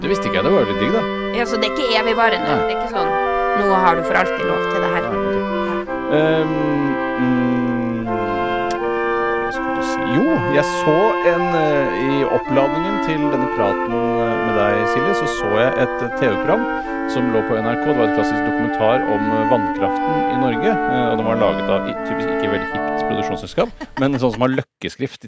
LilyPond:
<<
  \new Staff \with { instrumentName = "flute" } { \time 4/4 \tempo 4 = 82 d''2 e''4 f''4 | g''8 f''8 e''4 d''2 | c''2. f''4 | g''2 a''4. g''8 |
a''2. f''4~ | f''4 g''2. | fis''4. g''8 a''4 g''4 | fis''4 e''2 fis''4 | }
  \new Staff \with { instrumentName = "oboe" } { \time 4/4 b'2 c''2 | d''4. c''4. b'4 | g'2. c''4 | d''4 c''2.~ |
c''4 e''4 a'4 d''4~ | d''2 c''8 ais'8 a'4~ | a'2. b'4 | fis'4 b'4 a'2 | }
  \new Staff \with { instrumentName = "clarinet" } { \time 4/4 g'2. a'4 | g'4. a'16 ais'16 a'4 g'8 f'8 | e'2. f'4~ | f'4 e'4 f'2~ |
f'4 e'4 f'2~ | f'2 dis'4 e'4 | d'1~ | d'2 cis'4 a4 | }
  \new Staff \with { instrumentName = "bassoon" } { \time 4/4 g2 c'8 b8 a4 | b4 c'4 f4 g4 | c2. a4 | ais4 c'4 f4 f'4~ |
f'8 e'8 d'8 cis'8 d'8 c'8 ais8 a8 | ais4 b4 c'4 cis'4 | d'2 cis'4 b4 | a4 g4 a4 d4 | }
>>